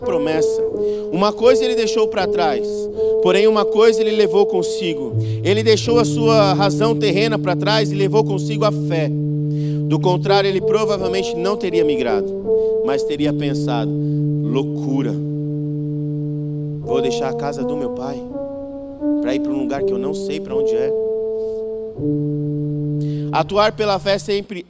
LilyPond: \new Staff \with { instrumentName = "tuba" } { \time 4/4 \tempo 4 = 82 b8 a8 gis4 a4 gis4 | a2. a,4 | d1~ | d2 g8 a8 ais4 |
a8 g8 a4 d2~ | d2. ais4 | b4 cis'4 d'4 g4 | a2 d2 | }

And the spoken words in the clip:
promessa. Uma coisa ele deixou para trás, porém uma coisa ele levou consigo. Ele deixou a sua razão terrena para trás e levou consigo a fé. Do contrário, ele provavelmente não teria migrado, mas teria pensado: loucura. Vou deixar a casa do meu pai para ir para um lugar que eu não sei para onde é. Atuar pela fé sempre